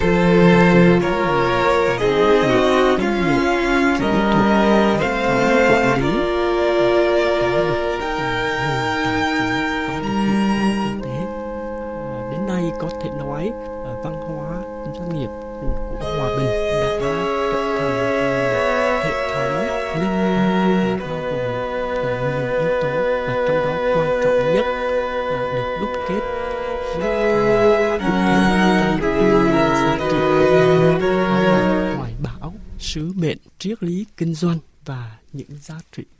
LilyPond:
<<
  \new Staff \with { instrumentName = "violin" } { \time 4/4 \tempo 4 = 60 c''4 cis''4 dis''4 f''4 | dis''4 f''4 d''2 | g''2 ais''4 gis''4~ | gis''1 |
dis''4 e''2.~ | e''4 dis''2.~ | dis''2. e''4 | fis''4 e''4 dis''4 cis''4 | }
  \new Staff \with { instrumentName = "violin" } { \time 4/4 a'4 ais'4 gis'8 fis'8 f'4 | ais'4 c''4 ais'2~ | ais'2. c''4~ | c''1~ |
c''4 cis''2. | ais'4 b'2.~ | b'1 | ais'4 gis'8 ais'8 b'4 ais'4 | }
  \new Staff \with { instrumentName = "viola" } { \time 4/4 f'2 dis'4 cis'4~ | cis'4 c'4 f'2 | dis'1~ | dis'1 |
gis'2. fis'4~ | fis'1~ | fis'2. gis'4 | cis'8 dis'8 e'4 fis'4. dis'8 | }
  \new Staff \with { instrumentName = "cello" } { \time 4/4 f4 ais4 c'4 cis'4 | g4 a4 ais2 | dis'2 g4 gis4~ | gis1~ |
gis4 cis'4. b8 ais4 | fis4 b2.~ | b2 ais4 gis4 | fis4 cis4 dis8 e8 fis4 | }
>>